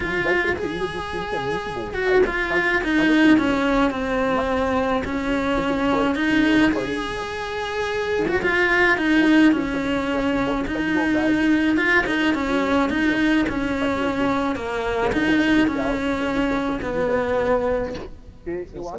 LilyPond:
\new Staff \with { instrumentName = "cello" } { \time 4/4 \tempo 4 = 107 f'4 gis'2~ gis'8 fis'8 | f'4 dis'4 cis'4 c'4~ | c'4 cis'2 dis'4 | gis'2~ gis'8. fis'16 f'4 |
dis'4 cis'2 dis'4~ | dis'4 f'8 dis'8 cis'4 dis'4 | cis'2 ais4 dis'4 | cis'2 b2 | }